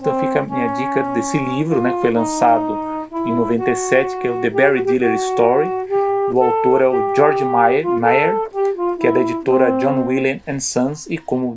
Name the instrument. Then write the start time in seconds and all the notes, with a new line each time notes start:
saxophone
0.00 C4
0.45 C#4
1.66 F4
2.12 D#4
3.08 E4
3.55 F#4
4.49 G4
4.73 F#4
4.84 G4
4.97 F#4
5.86 G4
6.36 A4
6.86 G4
7.80 F4
8.00 A4
8.51 G4
8.73 F4
8.96 E4
9.43 C4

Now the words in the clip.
então fica a minha dica desse livro, né, que foi lançado em 97, que é o The Barry Diller Story, do autor é o George Meyer, Meyer que é da editora John William and Sons, e como